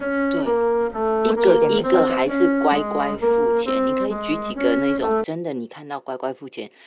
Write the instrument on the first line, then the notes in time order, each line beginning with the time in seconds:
bassoon
0.00 C#4
0.44 A#3
0.93 A3
1.35 A#3
1.83 C4
2.27 C#4
2.71 G#3
3.20 A#3
3.64 C4
4.08 G#3
4.55 C#4
5.01 A3